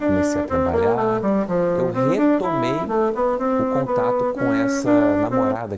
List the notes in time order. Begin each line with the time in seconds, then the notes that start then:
0.00 D4
0.49 C4
0.72 A#3
0.96 A3
1.22 G3
1.47 F3
1.93 C4
2.17 D4
2.42 E4
2.87 A3
3.14 B3
3.38 C4
3.85 B3
4.35 C#4
4.83 D4
5.30 C4